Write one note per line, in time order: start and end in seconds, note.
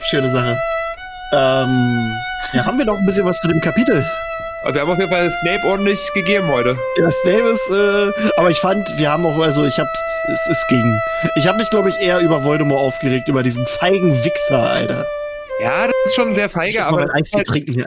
0.00 0.96 E5
0.96 2.90 F#5
2.91 4.84 E5
4.84 5.77 F5
5.77 6.74 D5
6.75 7.72 C5
7.76 8.69 D5
8.69 13.53 E5
13.55 15.48 D5
15.48 16.45 C5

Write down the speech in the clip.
Schöne Sache. Ähm, ja, haben wir noch ein bisschen was zu dem Kapitel? Also wir haben auf jeden Fall Snape ordentlich gegeben heute. Ja, Snape ist, äh, aber ich fand, wir haben auch, also ich hab's, es ist gegen. Ich habe mich, glaube ich, eher über Voldemort aufgeregt, über diesen feigen Wichser, Alter. Ja, das ist schon sehr Ich feige, muss aber mal mein Eis halt, trinken hier,